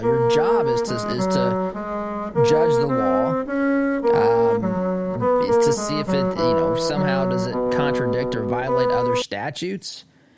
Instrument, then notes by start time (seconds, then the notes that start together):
bassoon
0.02 A#3
0.86 G#3
1.16 F#3
1.73 G#3
2.34 A#3
2.87 C4
3.46 C#4
4.01 A#3
4.61 F#3
5.19 B3
5.47 A#3
5.75 G#3
6.06 F#3
6.34 E3
6.95 F#3
7.49 B2
8.65 B3